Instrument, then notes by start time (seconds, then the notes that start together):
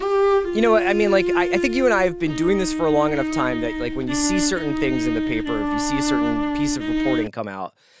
viola
0.00 G4
0.44 F4
2.27 D#4
4.07 D4
4.55 D#4
5.44 D4
6.80 D#4